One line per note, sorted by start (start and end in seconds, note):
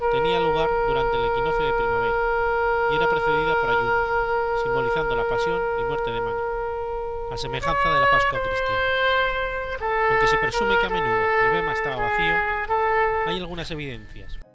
0.00 7.59 A#4
7.61 8.33 C#5
8.33 9.78 C5
9.80 10.52 A4
10.52 10.89 A#4
10.89 11.96 A4
11.96 12.68 G#4
12.68 13.40 A4